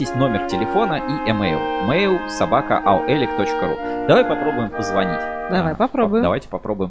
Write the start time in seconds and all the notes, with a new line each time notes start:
0.00 C#4 F4 G#4 F5
0.48 A#4 G5
0.94 C4 D#4 C5 G#5
1.41 A#3 G5
1.88 G#3 G#5
2.81 A#3 A#4 G5
3.76 A#2 D4 F5
4.23 G#4
4.68 D#3 A#3 G4 D#5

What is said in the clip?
есть номер телефона и email. mail собака. Давай попробуем позвонить. Давай А, попробуем. Давайте попробуем